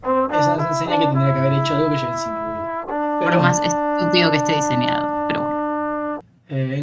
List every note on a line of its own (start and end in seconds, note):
0.03 0.29 C4
0.29 0.58 D4
0.58 0.87 E4
0.87 1.14 D4
1.14 2.87 E4
2.89 6.21 D4